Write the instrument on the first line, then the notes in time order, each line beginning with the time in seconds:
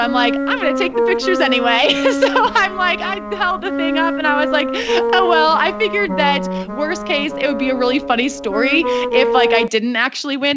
bassoon
0.00 C#4
0.58 C4
0.93 A#3
1.20 C4
1.82 C#4
2.44 G#3
3.62 C#4
4.21 C4
4.86 A#3
5.47 G#3
6.07 F#3
6.66 G#3
7.26 C#3
8.49 C#4
8.80 B3
9.09 A#3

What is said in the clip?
I'm like, I'm going to take the pictures anyway. so I'm like, I held the thing up and I was like, oh, well, I figured that worst case, it would be a really funny story if like I didn't actually win.